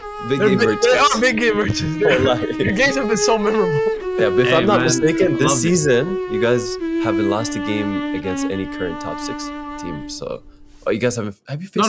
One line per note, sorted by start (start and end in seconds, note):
0.00 1.13 G#4
1.16 2.86 D#4
2.86 3.41 G#4
3.41 3.98 A4
4.01 4.52 F#4
4.52 5.65 E4
5.68 6.80 F#4
6.80 7.36 E4
7.38 8.23 D4
8.23 8.50 C#4
8.50 10.19 D4